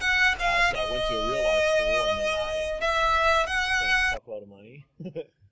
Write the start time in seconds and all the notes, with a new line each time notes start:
0.00 F#5
0.39 F5
0.74 D#5
2.80 E5
3.46 F#5